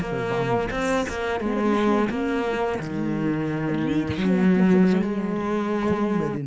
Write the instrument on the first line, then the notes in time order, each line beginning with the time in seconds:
cello
0.00 A#3
0.71 C4
1.08 A#3
1.40 G#3
2.09 A#3
2.79 D#3
4.17 F#3
5.01 G#3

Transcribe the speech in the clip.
förvandlas. يا رب نحن نريد التغيير نريد حياتنا تتغير Kom med din